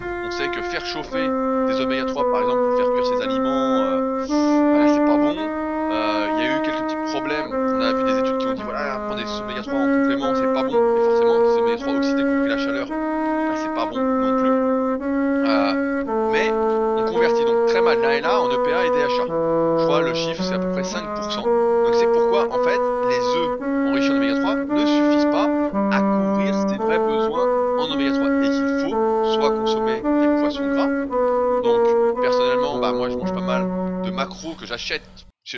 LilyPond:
\new Staff \with { instrumentName = "bassoon" } { \time 4/4 \tempo 4 = 56 f'4 c'4 b4 c'4 | d'4 dis'2 c'4 | gis4 cis'8 c'8 ais4 cis'4 | dis'4 c'4 cis'4 a4 |
ais4 b4 e4 fis8 gis8 | ais4 b4 cis'4 d'4 | g4 a8 b8 cis'4 a4 | d'8 cis'8 b8 ais8 b8 b,8 fis4 | }